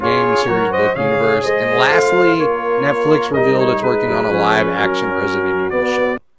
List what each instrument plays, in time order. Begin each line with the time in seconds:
0.00 tuba C#4, trombone F4, horn G#4, trumpet C#5
0.47 tuba F#3, trombone F#4, horn A#4
0.70 horn C5, trumpet D#5
0.94 tuba C#3, trombone G#4, horn C#5, trumpet F5
1.42 tuba G#3, horn C5, trumpet D#5
1.88 tuba A3, trombone F4, trumpet F5
2.38 tuba A#3, horn A#4, trumpet C#5
3.33 tuba G3, trombone D#4, trumpet D#5
3.58 trumpet C#5
3.79 tuba G#3, horn G#4, trumpet B4
4.07 tuba F#3
4.28 tuba F3, trombone C#4
4.76 tuba F#3, horn F#4, trumpet A#4
5.69 trombone B3, tuba B3, trumpet D5